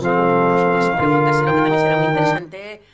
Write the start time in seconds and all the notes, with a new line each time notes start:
0.00 F3 C4 A4 F5
0.96 D3 F4 A#4
1.45 D#3 G5
1.69 D#4
2.13 D4